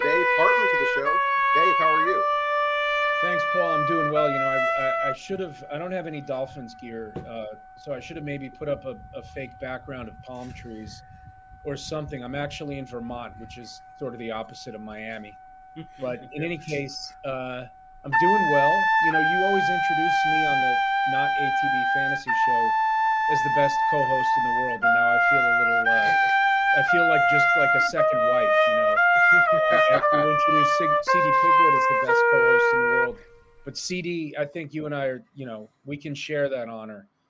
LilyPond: \new Staff \with { instrumentName = "trumpet" } { \time 4/4 \tempo 4 = 58 b'4 cis''4 d''2 | e''4 fis''2.~ | fis''1~ | fis''1~ |
fis''4. a''4 g''4.~ | g''4. a''2~ a''8 | f''4 g''4 f''4 dis''4 | f''8 dis''8 d''4 c''4 ais'4 | }